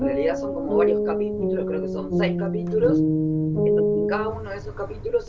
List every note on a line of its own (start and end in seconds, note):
0.00 0.68 C#4
0.68 1.39 G#3
1.39 2.10 F#3
2.10 2.82 F3
2.83 3.55 D#3
3.55 4.26 G#3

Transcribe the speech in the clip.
realidad son como varios capítulos, creo que son seis capítulos, en donde en cada uno de esos capítulos